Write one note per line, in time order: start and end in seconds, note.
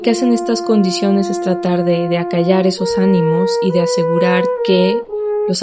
0.00 2.77 F4
2.77 3.69 A#4
3.69 4.57 B4
4.57 5.03 A#4
5.08 5.54 G#4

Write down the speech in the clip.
que hacen estas condiciones es tratar de, de acallar esos ánimos y de asegurar que los